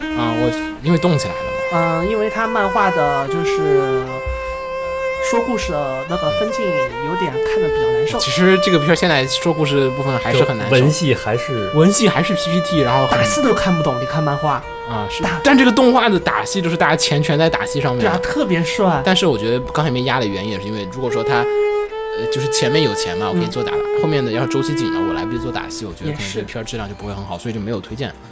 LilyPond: \new Staff \with { instrumentName = "violin" } { \time 4/4 \tempo 4 = 74 dis'4 c''2 b'4 | g'4 c''2~ c''8 d''8 | c''8 ais'8 a'4 d''4 c''4~ | c''2 d''2~ |
d''2 ais'2 | b'1~ | b'2 gis'4 a'4~ | a'4 gis'4 e'2 | }